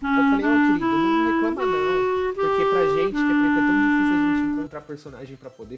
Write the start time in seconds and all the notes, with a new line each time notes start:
0.01 C#4
0.41 D4
0.79 E4
1.56 F#4
2.35 G4
3.11 D4